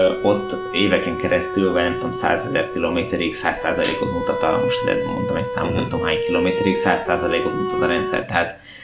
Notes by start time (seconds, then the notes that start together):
0.00 F#4
3.55 B4
5.89 A#4
7.06 F#4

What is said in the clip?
ott éveken keresztül, vagy nem tudom, 100 ezer kilométerig 100%-ot mutat a, most lehet mondtam egy számot, Mhm. nem tudom hány kilométerig, 100%-ot mutat a rendszer, tehát